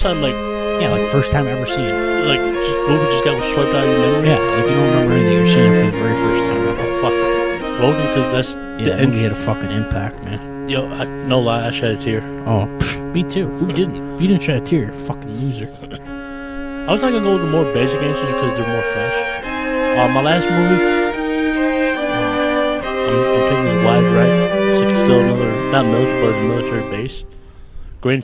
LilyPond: <<
  \new Staff \with { instrumentName = "violin" } { \time 4/4 \tempo 4 = 71 dis''2 f''4 cis''4 | dis''4 cis''8 dis''8 c''4 ais'4 | cis''4 dis''4 f''2~ | f''1~ |
f''1~ | f''2 g''4 gis''4 | f''4 g''2 dis''4 | d''2 c''2 | }
  \new Staff \with { instrumentName = "violin" } { \time 4/4 c''2. ais'4~ | ais'8 a'8 ais'4 a'4 f'4 | ais'4. gis'2~ gis'8~ | gis'1~ |
gis'1 | cis''2. c''4 | ais'4. c''8 d''4 c''4~ | c''4 b'4 g'2 | }
  \new Staff \with { instrumentName = "viola" } { \time 4/4 gis'2 f'2 | dis'4 f'4. dis'8 cis'4 | f'4 dis'4 cis'2~ | cis'1~ |
cis'1 | gis'2 ais'4 dis'4 | f'4 dis'4 d'4 g'4 | gis'4 g'8 f'8 dis'2 | }
  \new Staff \with { instrumentName = "cello" } { \time 4/4 gis2 a4 ais4 | c'4 ais8 dis8 f4 ais,4 | ais4 c'4 cis'2 | cis1~ |
cis2. cis'4~ | cis'4 c'4 ais4 c'4 | d'4 dis'4 b4 c'4 | f4 g4 c2 | }
>>